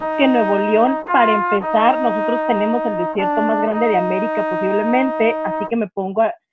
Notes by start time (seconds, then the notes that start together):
0.00 D#4
1.07 F4
1.61 D#4
3.18 D4
3.71 D#4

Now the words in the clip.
que Nuevo León, para empezar, nosotros tenemos el desierto más grande de América posiblemente, así que me pongo a